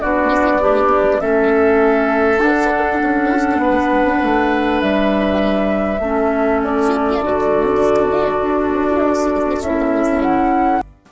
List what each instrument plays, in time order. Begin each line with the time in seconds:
0.00 bassoon B3, clarinet D4, oboe F#4, flute D5
0.60 oboe D4, clarinet G4
1.19 bassoon A3, clarinet C#4, oboe A4, flute E5
2.37 clarinet D4, bassoon D4, flute F#5
3.02 bassoon C#4
3.58 bassoon B3, oboe B4
4.22 bassoon A3
4.80 bassoon G3, flute E5
5.99 bassoon A3, clarinet C#4, oboe A4
6.62 flute D5
7.19 bassoon D3, clarinet F#4
8.41 bassoon D4
9.61 bassoon C#4, clarinet E4, flute E5
10.21 flute F#5